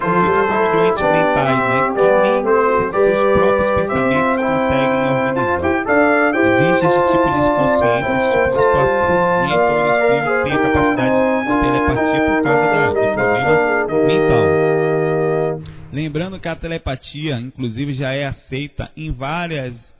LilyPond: <<
  \new Staff \with { instrumentName = "trumpet" } { \time 4/4 \tempo 4 = 123 c''2 d''4 e''4 | d''4 c''4 d''2 | e''4 g''2 a''8 g''8 | f''4 g''4 a''2 |
g''4. a''2 f''8~ | f''4. g''4 gis''4.~ | gis''8 g''4 f''4 dis''8 f''4~ | f''8 dis''2.~ dis''8 | }
  \new Staff \with { instrumentName = "horn" } { \time 4/4 a'2 g'2~ | g'4. fis'8 b'2 | c''1 | d''4 c''2 d''4~ |
d''8 c''2. d''8~ | d''4 c''8 ais'4 c''4 ais'8~ | ais'2. c''8 ais'8 | gis'8 g'2.~ g'8 | }
  \new Staff \with { instrumentName = "trombone" } { \time 4/4 f'4 e'4 d'4 c'4 | b4 c'4 g'2~ | g'8 f'8 e'2 f'8 g'8 | a'4 g'4 f'2~ |
f'8 e'4 f'2~ f'8~ | f'8 ais'8 gis'8 g'8 f'8 dis'4 f'8~ | f'8 dis'4 d'4 dis'4 d'8~ | d'8 ais2.~ ais8 | }
  \new Staff \with { instrumentName = "tuba" } { \time 4/4 f8 g8 a4 b4 c'4 | g4 a4 g2 | c'2. f'8 e'8 | d'4 e'4 f'8 e'8 d'8 c'8 |
ais8 c'8 ais8 a8 g8 f4 ais8~ | ais4. dis'8 d'8 c'4 d'8~ | d'8 dis'4 ais8 gis8 g8 gis8 ais8~ | ais8 dis2.~ dis8 | }
>>